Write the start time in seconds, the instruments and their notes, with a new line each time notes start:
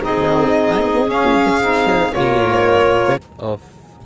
0.00 double bass C4, saxophone D#4, clarinet G#4, violin D#5
1.07 saxophone C#4, double bass C#4, violin F5
1.60 double bass C4, saxophone D#4
2.11 double bass A#3, saxophone F4, clarinet A#4, violin C#5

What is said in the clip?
Now, I'm going to just share a uh, bit of